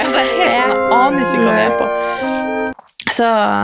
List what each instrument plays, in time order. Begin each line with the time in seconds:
0.00 tuba C4, trombone G4, horn C5, trumpet E5
0.28 tuba A#3
0.55 tuba G#3, trombone C4, trumpet F5
0.86 tuba G3
1.09 tuba F3, trombone F4, trumpet G#5
1.64 tuba A#3, horn D5, trumpet G5
2.16 tuba C4, trombone D#4, horn C5
2.44 horn A4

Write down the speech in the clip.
Altså, helt Ja. sånn, jeg aner ikke hva vi er på. Så,